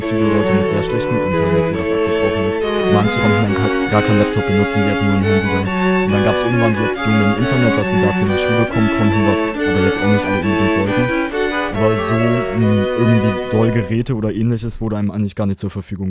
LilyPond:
<<
  \new Staff \with { instrumentName = "violin" } { \time 4/4 \tempo 4 = 138 cis''2 b'2 | cis''2 dis''4 f''4 | fis''2 f''2 | fis''4 a''4 gis''2 |
f''4 fis''4 a''4 g''4 | a''2 fis''4. g''8 | a''4 g''4 fis''4 e''4~ | e''4 dis''2. | }
  \new Staff \with { instrumentName = "violin" } { \time 4/4 a'2. gis'4 | a'2. gis'4 | fis'4 gis'2. | a'8 b'8 cis''4 d''4 cis''8 b'8 |
cis''2. d''4 | e''4 cis''4 a'4 b'4 | cis''4 b'4 a'8 b'8 cis''4~ | cis''4 b'2. | }
  \new Staff \with { instrumentName = "viola" } { \time 4/4 e'4 fis'2 e'4~ | e'2 fis'4 b4 | cis'4 dis'4 cis'2~ | cis'4 fis'2 f'8 fis'8 |
gis'4 cis'4 fis'2 | e'2 d'2 | e'4 d'8 e'8 fis'8 gis'8 a'8 g'8 | fis'1 | }
  \new Staff \with { instrumentName = "cello" } { \time 4/4 a8 gis8 fis8 e8 d4 e4 | a2 gis8 fis8 gis4 | ais4 c'4 cis'2 | a8 gis8 fis4 b4 cis'8 d'8 |
cis'4 a8 gis8 fis4 b4 | cis'4 a4 d'8 cis'8 b4 | a4 b8 cis'8 d'4 a4 | ais4 b2. | }
>>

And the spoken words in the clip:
viele Leute mit sehr schlechtem Internet, wo das abgebrochen ist. Ja. Manche konnten dann gar keinen Laptop benutzen, die hatten nur ein Handy da. Und dann gab es irgendwann die Option im Internet, dass sie dafür in die Schule kommen konnten, was aber jetzt auch nicht alle unbedingt wollten. Aber so mh, hm, irgendwie Dollgeräte oder ähnliches wurde einem eigentlich gar nicht zur Verfügung